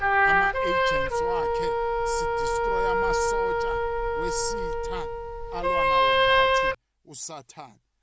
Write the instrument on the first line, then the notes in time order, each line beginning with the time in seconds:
oboe
0.00 G4
0.54 C5
1.10 A#4
5.62 C5